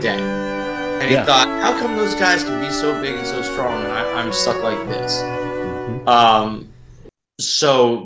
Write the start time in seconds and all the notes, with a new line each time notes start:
0.00 G3 D4 B4 G5
0.61 B3
1.22 C#4 E4 A4 E5
1.82 D4 F#5
2.41 G4 E5
3.03 A#3 C#4 F#4 F#5
3.66 B3 D4 D5
3.97 E4 B4
4.27 F#3 F#4 C#5
4.56 E4 A#4
4.85 B2 D4 F#4 B4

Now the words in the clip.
day. And he Yeah. thought, how come those guys can be so big and so strong and I, I'm stuck like this? Mhm. Um, so